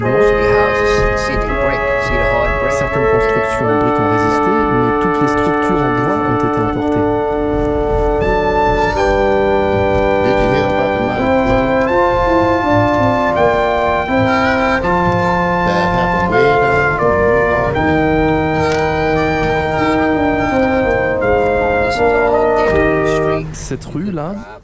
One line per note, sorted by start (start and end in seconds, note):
0.00 1.47 G#3
0.00 2.91 G#4
0.00 1.48 C5
0.00 1.47 D#5
1.47 2.94 C#4
1.47 3.64 C#5
1.47 3.66 E5
2.91 3.65 A3
2.91 6.75 A4
3.64 8.23 D4
3.64 6.75 D5
3.64 8.20 F#5
6.75 11.18 D4
6.75 8.94 A4
8.20 8.92 F#3
8.20 8.94 A5
8.92 11.12 G3
8.92 11.16 B4
8.92 11.86 G5
11.16 11.89 C4
11.16 11.91 E4
11.16 12.62 C5
11.86 12.25 F4
11.86 14.07 F4
11.86 13.33 A5
12.25 12.62 E4
12.62 12.98 D4
12.62 14.10 D5
12.98 13.35 C4
13.35 14.07 A#3
13.35 14.81 G5
14.07 14.80 C4
14.07 14.80 E4
14.07 17.01 C5
14.80 16.28 F3
14.80 17.73 F4
14.80 16.29 A5
16.28 16.98 A3
16.28 16.98 F5
16.98 17.71 A#3
16.98 20.49 A#4
16.98 17.71 D5
17.73 19.77 D#3
17.73 21.94 D#4
17.73 21.21 G5
19.77 20.14 D#4
20.14 20.50 D4
20.50 20.84 C4
20.50 21.97 C5
20.84 21.20 A#3
21.20 21.93 G#3
21.20 22.30 F5
21.95 22.69 A#3
21.95 22.68 D4
21.95 23.43 A#4
22.32 23.42 D#5
22.69 23.42 D#3
22.69 23.43 G4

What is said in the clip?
loin. Certaines constructions en briques ont résisté, mais toutes les structures en bois ont été emportées. Did you hear about the mighty flood? That happened way down in New Orleans. Cette rue-là